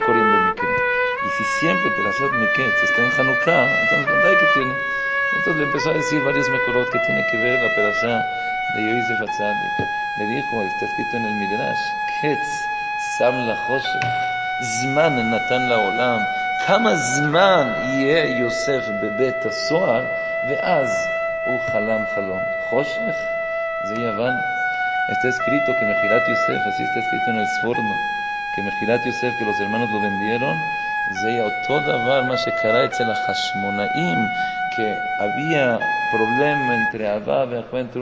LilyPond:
\new Staff \with { instrumentName = "trumpet" } { \time 4/4 \tempo 4 = 52 a'8 b'8 cis''4 d''4 e''8 d''8 | cis''4 b'4 e''4 fis''4 | gis''1 | fis''2. e''4~ |
e''1~ | e''4 fis''4 e''4 fis''4 | gis''2. fis''4 | e''8 fis''2~ fis''8 gis''4 | }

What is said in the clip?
korim bemikre. Y si siempre Perashat Miketz está en Hanukkah, entonces ¿verdad que tiene? Entonces le empezó a decir varios mekorot que tiene que ver la Perashá de Yosef Atzadik. Le dijo, está escrito en el Midrash, Ketz sam la זמן נתן לעולם, כמה זמן יהיה יוסף בבית הסוהר, ואז הוא חלם חלום. חושך זה יוון. Está escrito que Mejirat Yosef, así está escrito en el Sforno, que Mejirat Yosef, que los hermanos lo vendieron, זה היה אותו דבר מה שקרה אצל החשמונאים, que había problema entre Abba y entre